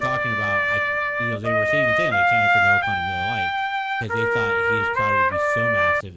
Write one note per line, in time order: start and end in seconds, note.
0.00 1.41 D5
1.44 2.11 D#5
2.11 2.81 F5
2.81 4.05 G5
4.09 4.95 A#4
4.95 5.30 C5
5.31 6.01 D5